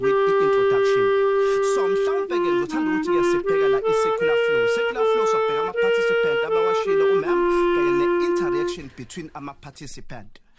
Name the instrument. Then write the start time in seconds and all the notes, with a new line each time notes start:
clarinet
0.00 G4
2.28 F4
2.67 D#4
3.03 F4
3.43 G4
3.81 A4
4.18 A#4
4.95 A4
5.73 A#4
6.48 A4
6.85 G4
7.24 F4